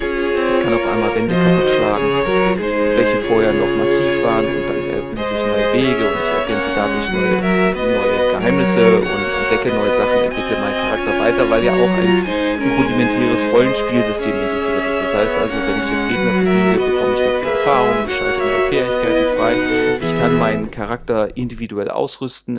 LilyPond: <<
  \new Staff \with { instrumentName = "violin" } { \time 4/4 \tempo 4 = 93 cis''2 dis''4 gis'8 ais'8 | c''4 cis''2. | dis''4 e''4 fis''4. e''8 | dis''4 cis''4 fis''4 dis''4 |
gis''2 ais''4 gis''4~ | gis''4 dis''4 e''2 | fis''4. e''8 dis''4 e''4 | fis''8 e''8 dis''4 fis''4 e''4 | }
  \new Staff \with { instrumentName = "violin" } { \time 4/4 gis'4 ais'4 c''4 cis''4 | gis'1 | c''4 cis''2 b'8 ais'8 | b'4 ais'4 cis''4 b'4 |
dis''4 cis''2 c''8 ais'8 | c''2 cis''2~ | cis''4 b'8 ais'8 b'2 | cis''4 b'4. a'8 gis'4 | }
  \new Staff \with { instrumentName = "viola" } { \time 4/4 f'2 fis'4 gis'8 fis'16 f'16 | dis'4 f'2. | gis'2 cis'4 fis'4~ | fis'1~ |
fis'4 f'4 fis'8 f'8 dis'8 cis'8 | dis'4 gis'2. | cis'4 fis'2 gis'4 | fis'4. e'8 dis'4 b4 | }
  \new Staff \with { instrumentName = "cello" } { \time 4/4 cis'8 c'8 ais4 f8 dis8 cis8 fis8 | gis4 cis2. | gis4 cis'8 b8 ais8 gis8 fis4 | b4 fis4 ais4 b4 |
c'4 cis'4 fis4 gis4~ | gis2 cis'4. b8 | ais8 gis8 fis4 b4 ais8 gis8 | ais4 b4 b,4 e4 | }
>>